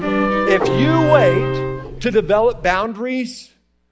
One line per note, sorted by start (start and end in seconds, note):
0.00 0.61 G3
0.00 0.30 D4
0.00 0.62 B4
0.00 0.61 D5
0.30 0.44 D#4
0.44 0.59 F4
0.59 1.85 C3
0.59 1.80 D#4
0.59 1.83 G4
0.59 1.84 C5